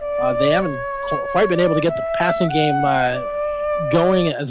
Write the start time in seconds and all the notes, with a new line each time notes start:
0.00 D5
0.61 C#5
1.53 D5
1.86 E5
2.47 F#5
3.12 D5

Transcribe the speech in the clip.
Uh, they haven't qu- quite been able to get the passing game going as